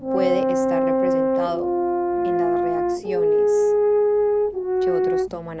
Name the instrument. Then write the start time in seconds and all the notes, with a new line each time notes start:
horn
0.00 C4
1.51 F4
3.03 G#4
4.53 F#4